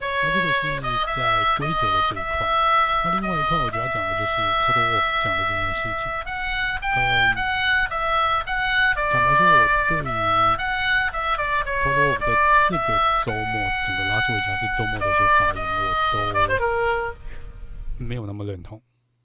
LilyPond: \new Staff \with { instrumentName = "oboe" } { \time 4/4 \tempo 4 = 112 cis''4. dis''8 e''4 dis''4 | e''2 dis''4 e''4~ | e''2.~ e''8. fis''16~ | fis''8. g''4 fis''4 e''4 fis''16~ |
fis''8. d''2 e''4 fis''16~ | fis''8. e''8 d''8 cis''4 d''4 e''16~ | e''8. fis''2.~ fis''16 | d''4 dis''4. d''16 c''16 ais'4 | }